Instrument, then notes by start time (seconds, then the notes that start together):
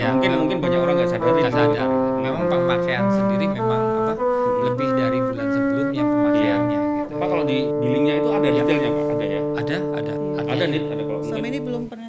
bassoon
0.00 C3
0.61 F3
1.19 E3
1.50 D3
1.76 C3
2.38 F3
2.96 G3
3.56 A3
4.16 B3
4.76 C4
5.35 C#4
5.94 D4
7.09 D3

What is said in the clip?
Iya, Mungkin mungkin banyak orang nggak sadarin nggak gitu. sadar gitu. Memang pemakaian sendiri memang apa lebih dari bulan sebelumnya pemakaiannya gitu. Pak kalau di billingnya itu ada Iya. detailnya, Pak? Ada ya? Ada, ada, Iya. ada. Ada nih, ada kalau mungkin. ini belum pernah